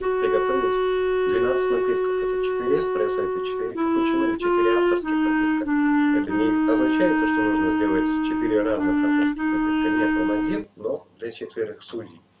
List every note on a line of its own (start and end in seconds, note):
0.00 3.74 F#4
3.74 4.37 E4
4.39 5.01 F4
5.01 5.63 D#4
5.63 6.26 D4
6.26 8.76 D#4
8.76 9.35 D4
9.35 10.60 D#4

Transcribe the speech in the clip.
приготовить 12 напитков. Это 4 эспрессо, это 4 капучино и 4 авторских напитка. Это не означает то, что нужно сделать 4 разных авторских напитка. Нет, он один, но для четверых судей.